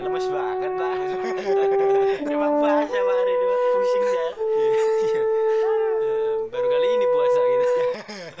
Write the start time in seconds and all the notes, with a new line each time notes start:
0.00 F#4
1.44 G4
2.19 D4
2.89 B4
4.37 A4
6.52 B4